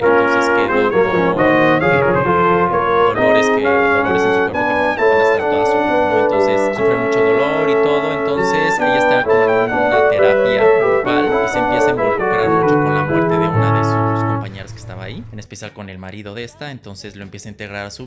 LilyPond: <<
  \new Staff \with { instrumentName = "trumpet" } { \time 4/4 \tempo 4 = 133 ais'4. c''8 cis''4 dis''4 | f''8 ais'16 c''4~ c''16 cis''4 dis''4 | f''4 fis''4 gis''4 a''4 | fis''2 e''2~ |
e''2~ e''8 a''4 g''8~ | g''8 a''8 g''8 fis''4 e''4.~ | e''8 fis''2 e''8 d''8 cis''8 | b'4. a'2~ a'8 | }
  \new Staff \with { instrumentName = "horn" } { \time 4/4 f'2 ais'4 c''4 | cis''4 a'4 ais'4 gis'4~ | gis'4 a'4 b'4 cis''4 | a'4 b'2 a'4~ |
a'2.~ a'8 b'8~ | b'8 cis''4 d''4. cis''16 b'16 cis''8 | b'8 a'4 d''8 cis''8 b'8 a'4~ | a'4 gis'4 e'2 | }
  \new Staff \with { instrumentName = "trombone" } { \time 4/4 cis'4. c'8 ais8 cis'8 fis'4 | gis'4 f'2 dis'4 | cis'2 d'4 e'4 | d'2. cis'4~ |
cis'2.~ cis'8 d'8~ | d'8 e'4 d'8 fis'8 b'4 a'8 | g'8 fis'8 e'8 d'4 e'8 fis'4~ | fis'4 e'4 cis'2 | }
  \new Staff \with { instrumentName = "tuba" } { \time 4/4 ais4. gis8 fis8 f8 dis4 | f16 cis16 f16 cis16 f4 ais4 c'4 | cis'4 fis4 b4 a4 | d'8 cis'8 b8 a8 g4 a4~ |
a2~ a8 fis4 b8~ | b8 a4 b8 a8 g4 a8~ | a8 d'8 cis'8 b8 a8 gis8 fis8 e8 | d4 e4 a,2 | }
>>